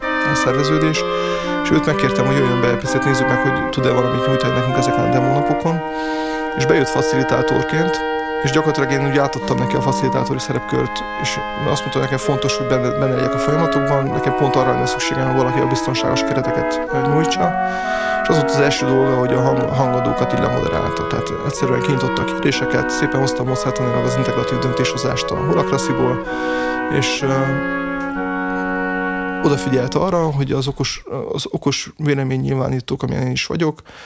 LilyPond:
<<
  \new Staff \with { instrumentName = "flute" } { \time 4/4 \tempo 4 = 64 dis''4 d''2 c''4 | dis''4 f''4 g''2~ | g''2 ais''4 gis''4~ | gis''4 dis''4 e''4 fis''4 |
gis''4 e''4 fis''4 e''4 | dis''4 e''8 dis''8 cis''2 | b'4 dis''4 cis''2 | b'4 cis''4 ais'2 | }
  \new Staff \with { instrumentName = "oboe" } { \time 4/4 d''8 c''4. b'4 g'4 | c''4. ais'2~ ais'8~ | ais'2. c''4~ | c''2 cis''4 b'4~ |
b'4 a'8 gis'8 fis'2~ | fis'4 b'2 ais'4 | fis'4 b'2 ais'4 | fis'4 gis'4 fis'2 | }
  \new Staff \with { instrumentName = "clarinet" } { \time 4/4 dis'8 g'8 gis'8 d'8 g'8 f'8 dis'4 | g'4 f'4 dis'2~ | dis'1~ | dis'4 gis'2 fis'4 |
e'4. dis'8 cis'8 ais8 b8 cis'8 | dis'8 cis'8 b4 gis'4 fis'8 e'8 | dis'4 gis'2 fis'8 e'8 | dis'4 cis'2. | }
  \new Staff \with { instrumentName = "bassoon" } { \time 4/4 c'4 f4 g4 c4 | c'4 d'4 dis'4 dis4~ | dis4 dis'4 g4 gis4~ | gis2 cis'4 dis'4 |
e'8 dis'8 cis'8 b8 ais8 fis8 gis8 ais8 | b8 ais8 gis8 fis8 e4 fis4 | b,4 gis8 fis8 e4 fis4 | b,4 f4 fis2 | }
>>